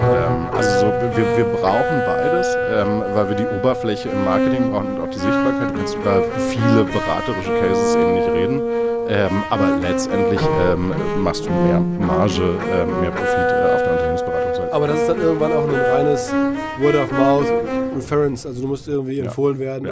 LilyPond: \new Staff \with { instrumentName = "double bass" } { \time 4/4 \tempo 4 = 107 b,4 b4 ais4 b4~ | b2.~ b16 c'8.~ | c'4~ c'16 cis'4 gis8 ais8 c'8 cis'16~ | cis'16 dis'4 ais2~ ais8.~ |
ais8 dis'8 cis'8 c'8 ais8 dis4 gis8~ | gis8 f4 fis8 gis8 ais8 fis8 b8~ | b2~ b8 ais8 gis8 ais8 | b4 cis'8 dis'8 e'8 cis'8 ais8 c'8 | }